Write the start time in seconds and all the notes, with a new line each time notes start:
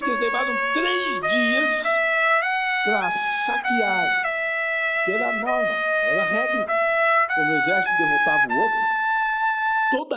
0.01 C#5
1.22 D#5
1.83 E5
2.42 F#5
3.01 G#5
3.64 F#5
4.24 E5
5.45 D#5
6.67 E5
7.28 F#5
7.85 G#5
8.49 A5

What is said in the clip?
que eles levaram três dias para saquear, porque era a norma, era a regra. Quando o exército derrotava o outro, toda